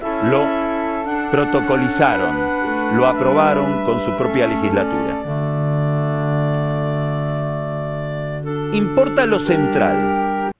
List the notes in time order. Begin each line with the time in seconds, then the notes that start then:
0.00 C#4 E4 A4 E5
1.04 D4 F#5
1.59 C#4
2.09 B3 B4
2.65 A3
3.14 G3 E5
4.19 A3 C#4 A4
4.75 D5
5.24 D3 A3 F#4
8.43 D4 A4
9.45 G3 G4 A#4